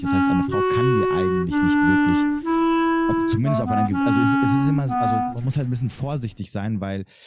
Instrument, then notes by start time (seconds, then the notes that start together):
clarinet
0.00 C#4
0.48 F#4
1.48 D4
2.42 E4
3.40 A3
3.63 B3
3.89 C#4
4.85 B3